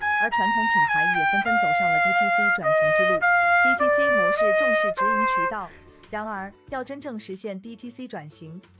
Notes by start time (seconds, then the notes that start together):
0.00 G#5
0.31 A#5
0.88 G#5
1.15 G5
1.45 F5
2.62 D#5
3.21 F5
3.79 D5
4.36 D#5
4.97 C5